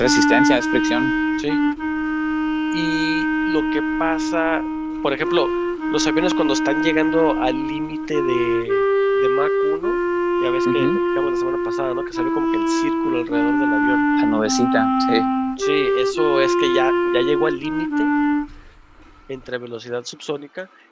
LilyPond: \new Staff \with { instrumentName = "clarinet" } { \time 4/4 \tempo 4 = 104 d'4 dis'4. d'8 dis'4~ | dis'1~ | dis'4 f'4 dis'2~ | dis'2 f'4 g'4~ |
g'4 f'2.~ | f'4 e'2 d'4~ | d'4 c'2 g'4 | f'2~ f'8 dis'8 d'4 | }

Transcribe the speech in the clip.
resistencia, es fricción. Sí. Y lo que pasa, por ejemplo, los aviones cuando están llegando al límite de, de Mach 1, ya ves que Ujú. platicamos la semana pasada, ¿no? Que ve como que el círculo alrededor del avión. La nubecita, sí. Sí, eso es que ya, ya llegó al límite entre velocidad subsónica